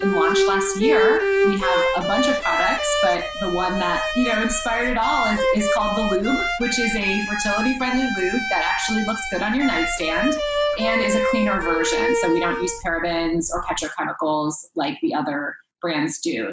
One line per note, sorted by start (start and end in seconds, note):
0.00 0.80 G4
0.80 1.19 A4
1.19 1.59 G4
1.60 2.00 C5
2.01 2.41 D5
2.41 2.77 E5
2.77 3.17 D5
3.18 4.98 D#5
5.02 5.36 F5
5.36 5.56 C5
5.59 5.79 D5
5.81 6.21 D#5
6.24 6.60 F5
6.60 7.00 G5
7.00 7.79 G#5
7.79 9.59 G5
9.59 9.99 F5
10.00 10.38 D#5
10.38 10.78 D5
10.79 11.59 C5
11.61 12.81 A#4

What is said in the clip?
and, launched last year. We have a bunch of products, but the one that you know inspired it all is is called the Lube, which is a fertility friendly lube that actually looks good on your nightstand and is a cleaner version. So we don't use parabens or petrochemicals like the other brands do.